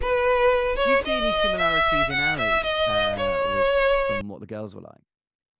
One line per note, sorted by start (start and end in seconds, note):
0.01 0.76 B4
0.76 1.02 C#5
1.05 1.57 D#5
1.57 2.10 E5
2.10 2.36 F#5
2.38 2.63 E5
2.63 3.16 D#5
3.17 4.21 C#5